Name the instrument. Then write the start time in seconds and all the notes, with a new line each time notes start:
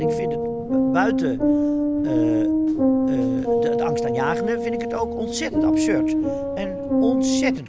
tuba
0.00 A#3
0.69 C4
1.39 D4
2.05 D#4
2.78 C4
3.44 A#3
5.53 D#4
6.22 C#4
6.88 C4